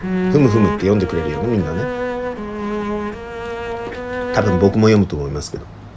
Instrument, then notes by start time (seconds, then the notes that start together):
cello
0.02 F#3
0.39 G#3
0.81 A#3
1.58 B3
2.36 G#3
3.13 A#3
3.94 B3